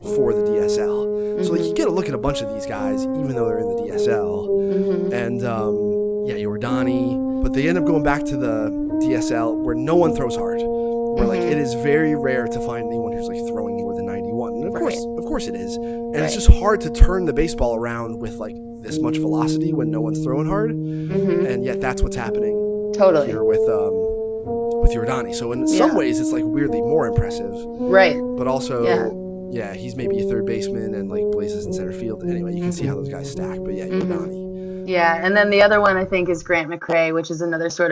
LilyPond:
\new Staff \with { instrumentName = "tuba" } { \time 4/4 \tempo 4 = 54 gis2 cis'8 c'8 ais8 gis8 | g4 gis4 c'4 d'4 | dis'4 ais2.~ | ais1~ |
ais4 dis2 g4 | gis4 a4 ais4 dis'4 | ais4 b4 fis4 g4 | gis8 fis8 f8 cis8 fis2 | }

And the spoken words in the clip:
for the DSL. So like, you get a look at a bunch of these guys, even though they're in the DSL, hmm and um, yeah, Yordany, but they end up going back to the DSL where no one throws hard. Where like Mhm. it is very rare to find anyone who's like throwing more than 91. And of Right. course, of course it is. And it's just hard to turn the baseball around with like this much velocity when no one's throwing hard, hmm and yet that's what's happening Totally. here with um with Yordany. So in some ways, it's like weirdly more impressive, Right. but also. Yeah. Yeah. he's maybe a third baseman and like Blazes in center field. Anyway, you can see Mhm. how those guys stack. But yeah. Yordany. Yeah, and then the other one I think is Grant McCray, which is another sort